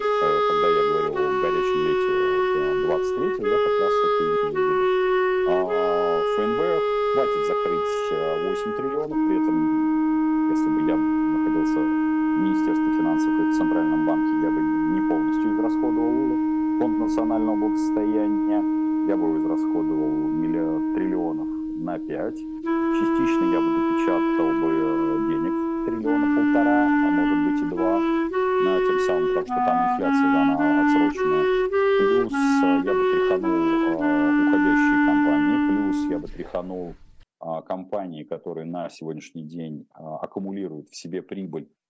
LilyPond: \new Staff \with { instrumentName = "clarinet" } { \time 4/4 \tempo 4 = 53 gis'4 fis'2 gis'4 | fis'4 gis'2. | dis'1~ | dis'1~ |
dis'1 | e'2. d'4~ | d'8 e'8 fis'4 b8 cis'8 d'8 fis'8 | g'8 cis'8 fis'8 e'8 d'2 | }